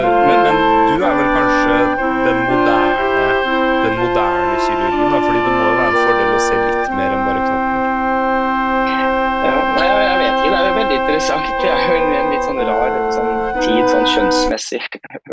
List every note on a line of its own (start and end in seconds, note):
0.00 0.99 A3
0.00 0.48 F4
0.00 0.99 C5
0.00 0.49 F5
0.48 0.97 E4
0.48 0.98 A5
0.99 1.97 B3
0.99 1.98 D4
0.99 1.96 D5
0.99 3.95 G5
1.96 2.46 C4
1.96 2.46 E4
1.96 4.91 C5
2.46 2.95 D4
2.46 2.95 F4
2.95 3.43 E4
2.95 3.45 G4
3.43 3.92 C4
3.43 3.94 E4
3.94 4.43 F4
3.94 6.87 F4
3.94 5.92 A5
4.43 4.92 E4
4.91 5.41 D4
4.91 6.88 D5
5.42 5.91 C4
5.91 6.86 A#3
5.91 12.54 G5
6.86 11.53 C4
6.86 13.51 E4
6.86 13.54 C5
11.55 12.54 B3
12.54 13.52 A3
12.54 14.51 F#5
13.52 14.50 B3
13.52 14.51 D#4
13.52 14.51 B4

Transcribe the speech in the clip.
men, mm. men, du er vel kanskje den moderne, den moderne kirurgen, da, fordi det må jo være en fordel å se litt mer enn bare knokler? Ja, nei, jeg vet ikke. Det er jo veldig interessant. Vi er jo en litt sånn rar sånn tid sånn kjønnsmessig.